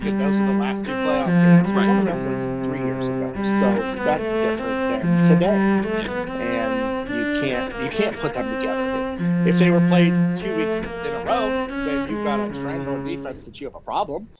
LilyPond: \new Staff \with { instrumentName = "cello" } { \time 4/4 \tempo 4 = 144 g2 c'4 f4 | g4 c2. | g4 c'8 b8 a4 c'4 | f4 g4 a8 b8 c'4~ |
c'4 d'4 c'8 ais8 a8 ais8 | c'2 f2~ | f4 a4 ais4 c'4 | cis'4 gis4 cis2 | }